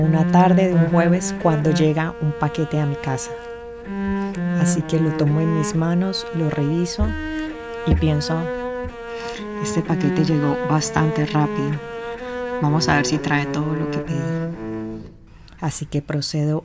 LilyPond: \new Staff \with { instrumentName = "cello" } { \time 4/4 \tempo 4 = 128 f4. e8 f8 g8 a8 f8 | ais1~ | ais16 g4 f4 dis4 gis8.~ | gis16 ais2~ ais8. dis'4 |
ais4 b2 ais4 | gis4 fis4 b4 a4 | gis4 ais4 b4 b,4 | cis4 d4 e4 a,4 | }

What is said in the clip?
una tarde de un jueves cuando llega un paquete a mi casa. Así que lo tomo en mis manos, lo reviso y pienso, este paquete llegó bastante rápido. Vamos a ver si trae todo lo que pedí. Así que procedo